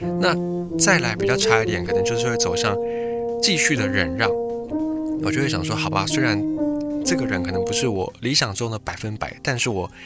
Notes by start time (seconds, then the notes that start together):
0.00 F3
0.70 E3
0.93 F3
1.18 G3
1.41 A3
1.63 F3
1.87 A#3
3.75 C4
4.21 A#3
4.70 D#4
5.17 D#3
6.09 D#4
6.56 D4
7.05 C4
7.51 A#3